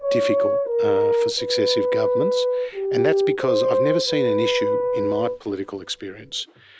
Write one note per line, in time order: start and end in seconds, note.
0.00 0.65 C#5
0.65 1.33 A#4
1.37 2.72 B4
2.72 3.39 G4
3.39 4.05 C5
4.05 5.40 B4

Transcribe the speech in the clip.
difficult uh, for successive governments, and that's because I've never seen an issue in my political experience